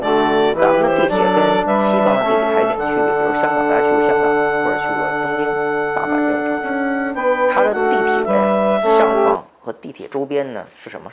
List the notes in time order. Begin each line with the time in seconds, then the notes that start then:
0.00 D3 A3 F#4 D5
0.53 E3 E4 G4 B4
0.85 C5
1.08 F#3 D4 A4 D5
1.65 G3 B4 E5
2.19 A3 C#4 A4
2.76 D3 D4 F#5
6.05 D4
6.62 C#4
7.14 B3 B4 G5
7.70 A3 F#4 F#5
8.24 G3 B4 E5
8.82 A3 C#4 A4
9.10 G4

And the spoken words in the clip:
咱们的地铁跟西方的地铁还有点区别，比如香港，大家去过香港或者去过东京、大阪这种城市，它的地铁上方和地铁周边呢是什么？